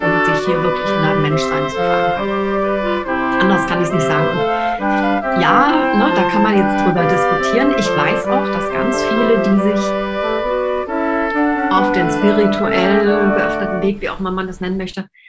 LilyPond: <<
  \new Staff \with { instrumentName = "flute" } { \time 4/4 \tempo 4 = 138 d''2. e''4 | f''4 d''2 c''4~ | c''8 d''8 e''4 f''4 g''8 f''8 | e''8 f''8 g''4 a''4 g''4 |
f''4 e''4 d''2 | e''2 d''2~ | d''4 e''4 fis''2 | e''2 d''2 | }
  \new Staff \with { instrumentName = "oboe" } { \time 4/4 a'4 b'2 c''4~ | c''2 b'4 g'4~ | g'4 c''2 b'4 | g'4 c''2 b'4 |
d''4. c''4. b'4 | c''2 b'2~ | b'4 a'2 b'4~ | b'4 a'8 g'8 fis'2 | }
  \new Staff \with { instrumentName = "clarinet" } { \time 4/4 fis'2 g'2 | a'4 g'4. f'8 e'4~ | e'8 f'8 g'4 a'4 d'4 | c'8 d'8 e'4 f'8 e'8 d'4 |
g'2 a'4 g'4~ | g'1 | fis'4 e'4 d'2~ | d'4 cis'4 a2 | }
  \new Staff \with { instrumentName = "bassoon" } { \time 4/4 d'4 b4 g4 c'4 | f4 g2 c4~ | c4 c'8 b8 a4 g4 | c'8 b8 c'4 f4 g4 |
b4 c'4 f4 g4 | c8 d8 e8 f8 g4. a8 | b4 cis'4 d'8 cis'8 b8 a8 | g4 a4 d2 | }
>>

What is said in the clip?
um dich hier wirklich in deinem Menschsein zu verankern. Anders kann ich es nicht sagen. Und ja, ne, da kann man jetzt drüber diskutieren. Ich weiß auch, dass ganz viele, die sich auf den spirituell geöffneten Weg, wie auch immer man das nennen möchte,